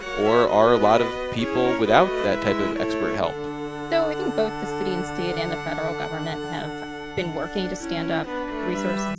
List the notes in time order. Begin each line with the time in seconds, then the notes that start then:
0.00 A#3 F#4 C#5 F#5
0.25 E5
0.46 B3 B4 D#5
1.38 C#4 E4 G#4 C#5
1.62 A#4
1.83 B3 F#4 B4 D#5
2.07 A3
2.29 G#3 E4 E5
2.74 A3 A4 C#5
3.21 D3 D4 F#5
7.34 D4
7.80 C#4 E4
8.24 B3 D4 B4
8.50 A3
8.72 G3 E5
8.95 G4